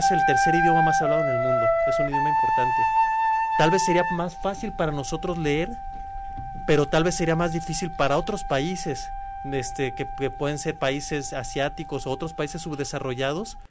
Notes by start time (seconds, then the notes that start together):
0.00 G5
1.02 E5
2.11 A5
4.19 G5